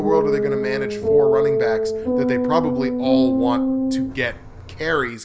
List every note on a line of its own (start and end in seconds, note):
0.00 1.02 G#3
1.02 2.04 A3
2.05 3.04 B3
3.04 4.05 C4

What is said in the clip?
world are they going to manage four running backs that they probably all want to get carries,